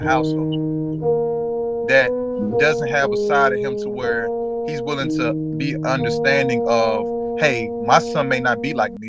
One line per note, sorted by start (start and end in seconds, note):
0.00 0.98 D#3
1.00 1.99 A#3
1.99 2.49 B3
2.51 3.00 A#3
3.00 4.00 G#3
4.02 4.99 A#3
4.99 5.98 D#3
5.98 8.97 A#3